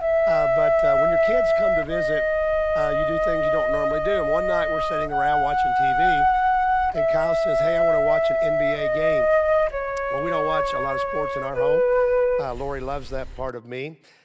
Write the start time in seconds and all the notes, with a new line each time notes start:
0.00 E5
1.88 D#5
5.07 F#5
6.93 E5
8.77 D#5
9.71 C#5
11.53 B4